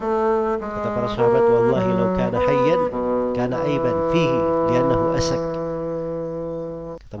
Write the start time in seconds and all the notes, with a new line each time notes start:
0.00 A3
0.60 G#3
1.17 A#3
1.74 F#3
2.33 B3
2.90 B2
3.51 E3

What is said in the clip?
Kata para sahabat wallahi law kana hayyan kana aiban fihi li'annahu asak. Kata